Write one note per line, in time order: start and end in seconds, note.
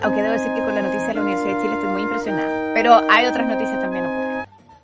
0.00 1.12 C4
0.00 1.14 D#4
0.00 1.11 C5
0.00 1.13 G#5
1.12 2.23 D4
1.12 2.23 F4
1.12 3.34 A#4
1.12 2.25 F5
2.23 4.44 D#4
2.23 3.33 D#4
2.23 3.91 G5
3.33 4.44 C4
3.33 4.44 C5
3.91 4.44 G#5